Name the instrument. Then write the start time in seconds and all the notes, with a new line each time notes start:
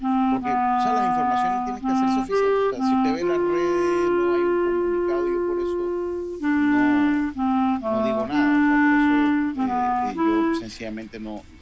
clarinet
0.00 C4
0.40 B3
1.80 C4
2.28 G4
2.74 C4
3.17 F4
6.40 D4
7.34 C4
7.80 A3
8.31 D4
9.55 C4
9.66 B3
10.14 E4